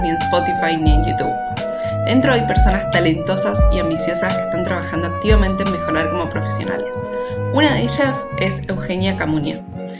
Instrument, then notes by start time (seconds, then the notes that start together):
flute
0.00 G5
0.79 F#5
1.57 E5
2.34 F#5
2.70 E5
3.15 D5
3.91 E5
4.67 C#5
5.44 D5
6.23 C#5
6.62 B4
7.82 C#5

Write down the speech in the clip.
ni en Spotify ni en YouTube. Dentro hay personas talentosas y ambiciosas que están trabajando activamente en mejorar como profesionales. Una de ellas es Eugenia Camunia.